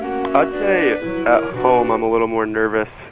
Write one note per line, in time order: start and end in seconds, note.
0.00 0.51 A#3
0.00 0.51 C#4
0.00 0.75 F#4
0.00 0.24 F#5
0.24 0.49 E5
0.51 1.02 B3
0.51 1.00 D4
0.51 1.01 D5
0.75 1.26 B4
1.00 1.52 F#3
1.00 1.51 E4
1.00 1.54 C#5
1.30 1.53 A#4
1.52 2.03 B2
1.52 2.05 D4
1.52 2.04 F#4
1.52 2.05 B4